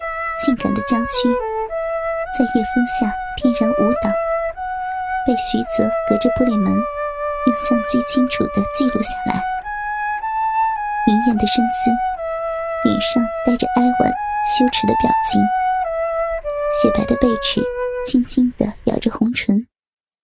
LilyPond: \new Staff \with { instrumentName = "flute" } { \time 4/4 \tempo 4 = 106 e''4 cis''4 b'8 a'8 e''4 | fis''2 d''4 e''4 | fis''2 e''4. d''8~ | d''1 |
fis''4 gis''4 a''4 gis''4 | fis''4. e''2~ e''8 | fis''4 gis''4 a''4 fis''4 | e''4 d''4 cis''4 b'4 | }